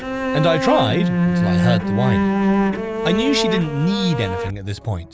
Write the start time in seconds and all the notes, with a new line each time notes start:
0.00 C4
0.88 F3
1.82 G3
2.75 A3
3.62 A#3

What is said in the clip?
And I tried until I heard the whining. I knew she didn't need anything at this point.